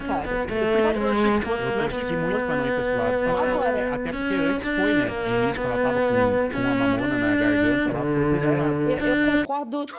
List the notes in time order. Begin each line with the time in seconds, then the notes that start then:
0.00 C#4
0.24 B3
0.49 A3
0.94 G#3
1.43 A#3
1.90 B3
4.13 C#4
4.63 D4
5.07 A#3
5.56 B3
6.53 C#4
6.99 D4
7.92 D3
8.99 D4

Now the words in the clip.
cara. Tá, eu primeiro eu achei que fosse, Eu primeiro achei torci que muito fosse. pra não ir pra esse lado. Mas- Agora- Até porque antes foi, né? De início, quando ela tava com, com a mamona na garganta lá, foi pra esse É. lado. Eu, eu concordo,